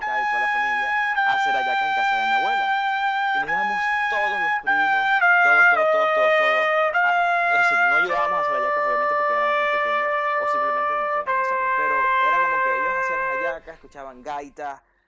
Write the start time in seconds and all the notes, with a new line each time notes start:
0.00 G#5
1.15 G5
3.46 G#5
4.66 G5
5.21 F5
5.76 D#5
6.93 F5
8.09 D5
11.26 C5